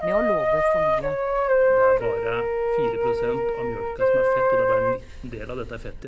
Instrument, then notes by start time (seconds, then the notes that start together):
flute
0.00 D#5
1.01 C#5
1.49 C5
1.99 A#4
3.99 C5